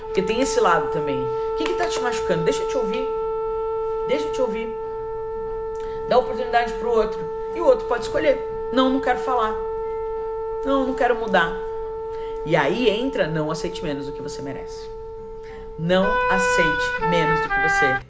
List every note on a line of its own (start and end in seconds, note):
0.00 16.00 A4
16.01 17.00 B4
17.00 17.49 A4
17.49 17.98 G4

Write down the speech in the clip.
Porque tem esse lado também. O que que tá te machucando? Deixa eu te ouvir. Deixa eu te ouvir. Dá oportunidade pro outro. E o outro pode escolher. Não, não quero falar. Não, não quero mudar. E aí entra, não aceite menos do que você merece. Não aceite menos do que você